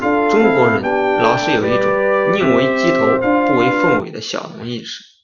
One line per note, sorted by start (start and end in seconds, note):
0.00 0.41 D4
0.00 0.40 F4
0.00 0.80 A4
0.00 0.81 F5
0.41 0.80 C4
0.41 0.82 E4
0.80 1.18 B3
0.80 1.61 D4
0.80 1.20 G4
0.80 1.62 G5
1.18 1.58 A3
1.18 1.59 A4
1.59 2.41 G3
1.59 3.21 G4
1.59 2.39 B4
1.59 2.40 D5
2.40 3.21 C4
2.40 3.61 C5
2.40 3.20 E5
3.21 4.00 D4
3.21 4.00 F4
3.21 4.00 F5
3.61 4.00 B4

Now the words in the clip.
中国人老是有一种宁为鸡头不为凤尾的小农意识，